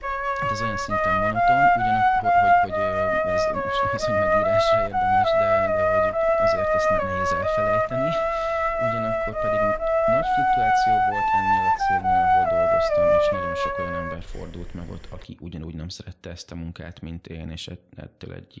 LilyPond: \new Staff \with { instrumentName = "flute" } { \time 4/4 \tempo 4 = 135 cis''2 dis''4 f''4 | fis''4 f''4 dis''2 | cis''4 dis''4 e''4 fis''8. e''16~ | e''8. dis''4 e''4 dis''4 cis''16~ |
cis''8. dis''4 e''2~ e''16~ | e''4 dis''4 e''4 fis''4~ | fis''4 a''4. g''8 fis''4 | e''4 d''4 cis''2 | }